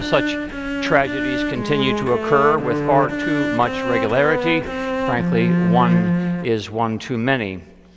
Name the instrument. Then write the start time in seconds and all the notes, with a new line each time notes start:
cello
0.00 D4
0.51 C#4
1.05 D4
1.55 G#3
2.07 A3
2.58 D3
3.09 D4
3.63 C4
4.10 B3
4.66 C4
5.17 F3